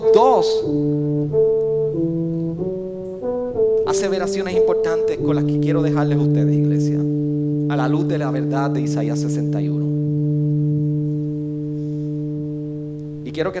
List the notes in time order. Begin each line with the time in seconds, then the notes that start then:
0.01 A3
0.65 D3
1.31 A3
1.93 E3
2.58 F#3
3.21 B3
3.55 A3
3.84 G3
4.52 A3
5.19 D3